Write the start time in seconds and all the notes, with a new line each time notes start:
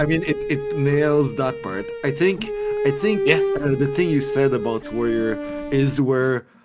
0.02 G#4
1.18 A#4
2.43 G#4
2.99 G4
3.60 G#4
4.82 D4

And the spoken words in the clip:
I mean, it it nails that part. I think I think yeah. uh, the thing you said about Warrior is where